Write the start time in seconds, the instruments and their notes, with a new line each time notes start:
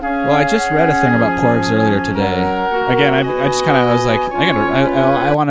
0.00 clarinet C#4, bassoon C#4, oboe G#4, flute F5
0.55 flute F#5
1.09 bassoon F3, flute G#5
2.13 bassoon F#3, oboe A#4, flute F#5
2.69 bassoon A#3, clarinet F#4
3.21 bassoon B3, oboe D#5, flute G#5
4.29 bassoon C#4, clarinet F4, oboe C#5
4.84 oboe B4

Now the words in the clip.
Well, I just read a thing about porgs earlier today. Again, I I just kind of I was like, I gotta, I I, I want